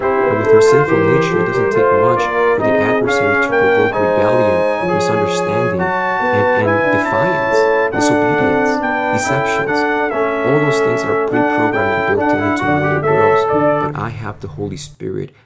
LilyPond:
<<
  \new Staff \with { instrumentName = "trumpet" } { \time 4/4 \tempo 4 = 138 c''1~ | c''4 d''4 dis''4 f''4 | g''4 gis''2.~ | gis''4~ gis''16 a''2 gis''8.~ |
gis''16 a''2 fis''4.~ fis''16~ | fis''16 g''2 fis''4 e''8.~ | e''2 fis''4 g''4 | fis''2 e''4 d''4 | }
  \new Staff \with { instrumentName = "horn" } { \time 4/4 g'4 a'4 ais'4 a'8 ais'8 | c''4 ais'4 gis'2 | ais'4 c''2 cis''4~ | cis''2~ cis''16 b'4.~ b'16~ |
b'16 cis''2 a'4.~ a'16~ | a'16 b'4 a'2~ a'8.~ | a'1~ | a'4 d''4 cis''4 d''4 | }
  \new Staff \with { instrumentName = "trombone" } { \time 4/4 e'4. f'8 g'2 | f'2 dis'4 cis'4~ | cis'4 dis'2~ dis'16 gis'8.~ | gis'4~ gis'16 fis'2 e'8.~ |
e'2~ e'16 d'4.~ d'16~ | d'4~ d'16 e'4 d'4 cis'8.~ | cis'2 d'4 e'4 | d'8 e'8 fis'8 g'8 a'2 | }
  \new Staff \with { instrumentName = "tuba" } { \time 4/4 c'8 b8 a4 e4 f8 g8 | a4 ais4 c'4 cis'4 | ais4 gis2 f4~ | f4~ f16 fis4 b4 e'8 d'16~ |
d'16 cis'4 a4 d'4 c'8.~ | c'16 b4 cis'4 d'4 a8.~ | a2 d'4 cis'4 | d'4 d4 a4 d4 | }
>>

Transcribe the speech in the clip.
And with her sinful nature, it doesn't take much for the adversary to provoke rebellion, misunderstanding, and, and defiance, disobedience, deceptions. All those things are pre programmed and built in into my little girls. But I have the Holy Spirit.